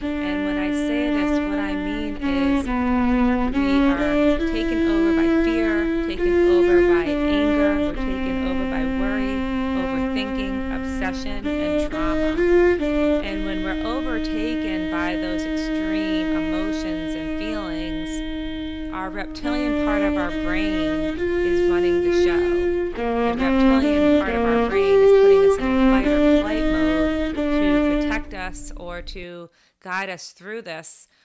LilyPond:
\new Staff \with { instrumentName = "viola" } { \time 4/4 \tempo 4 = 68 d'2~ d'8 cis'8 b4 | cis'8 d'8 e'2 f'4 | d'4 c'2.~ | c'4 d'8 dis'8 f'8 d'8 dis'4~ |
dis'1~ | dis'2 d'4 dis'4 | f'2 ais8 c'8 d'8 ais8 | g'4 c'8 d'8 dis'4 d'4 | }